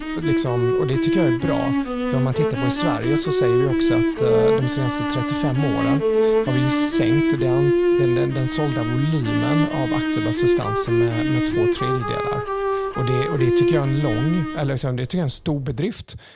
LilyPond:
\new Staff \with { instrumentName = "viola" } { \time 4/4 \tempo 4 = 130 dis'8 e'8 fis'4 e'4 cis'4 | b4 a8 cis'8 d'8 e'8 fis'4 | e'4 a4 d'2 | cis'4 a4 d'4 e'4 |
f'2 dis'2 | d'4 dis'4. f'8 g'8 f'8 | dis'4 f'8 g'8 gis'4 g'4 | gis'4 f'4 dis'2 | }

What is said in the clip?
liksom, och Det tycker jag är bra. För om man tittar på i Sverige så säger vi också att eh, de senaste 35 åren har vi ju sänkt den, den, den, den sålda volymen av aktiva substanser med, med två tredjedelar. Och det, och det tycker jag är en lång, eller liksom, det tycker jag är en stor bedrift.